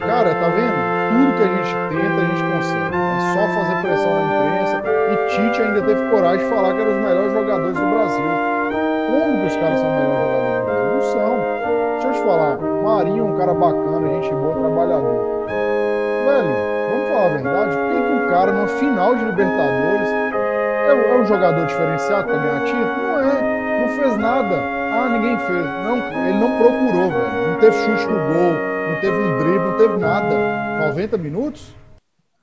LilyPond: <<
  \new Staff \with { instrumentName = "trumpet" } { \time 4/4 \tempo 4 = 62 f''2 g''4 a''4 | g''4 f''4 e''2 | f''4 g''2 f''4~ | f''4 dis''2. |
gis''2 f''4 fis''4 | gis''4 dis''4 f''4 fis''4 | dis''4 f''4. fis''8 gis''4 | fis''8 f''8 dis''2 f''4 | }
  \new Staff \with { instrumentName = "horn" } { \time 4/4 c''1 | d''2 c''2 | ais'2 c''2 | ais'8 gis'8 g'2 gis'4 |
c''2 gis'4 ais'4 | gis'4 c''4 cis''4 ais'4 | gis'1 | ais'2 gis'2 | }
  \new Staff \with { instrumentName = "trombone" } { \time 4/4 a'2 g'4 f'8 e'8 | d'4 g'2. | f'4 dis'2. | d'4 dis'2.~ |
dis'2 cis'2 | dis'4 gis'2 cis'4 | dis'4 cis'2 dis'4 | cis'2 c'4 gis4 | }
  \new Staff \with { instrumentName = "tuba" } { \time 4/4 f2 e4 f4 | g4 a8 b8 c'2 | d'4 dis'8 d'8 c'8 ais8 gis4 | ais4 dis4 dis'8 cis'8 c'8 ais8 |
gis2 cis'8 b8 ais4 | c'4 gis4 cis'4 ais4 | c'4 cis'2 c'4 | ais8 gis8 fis4 gis4 cis4 | }
>>